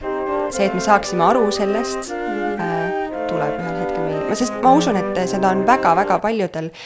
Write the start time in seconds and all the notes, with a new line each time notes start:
0.01 C4 D#4 G4 C5
0.27 A#3 D4
0.51 A3 C4 C5 F5
1.02 B3 G4 D5
1.54 C4 D#5
1.81 C5
2.06 D4 F4 A#4 F5
2.33 G#4
2.56 D#4 G4 G5
3.09 A3 C5 F5
3.59 B3 D4 G4
4.11 C4 D#5
4.38 G#3 C4 G#4
4.64 F3 D5
4.91 G3 B3 G4
5.16 C3 D#4 C5
5.68 C4
5.95 A#3 D4